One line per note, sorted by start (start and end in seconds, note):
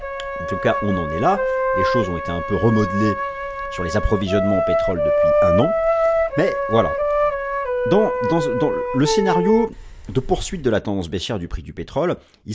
0.00 1.36 C#5
1.36 2.02 C5
2.02 4.24 C#5
4.26 4.94 E5
4.95 5.61 D5
5.61 6.29 E5
6.30 6.97 C#5
6.97 7.30 D5
7.30 7.65 C#5
7.65 9.01 B4
9.03 9.71 A4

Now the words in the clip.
En tout cas, on en est là. Les choses ont été un peu remodelées sur les approvisionnements en pétrole depuis un an. Mais voilà. Dans, dans, le scénario de poursuite de la tendance baissière du prix du pétrole, il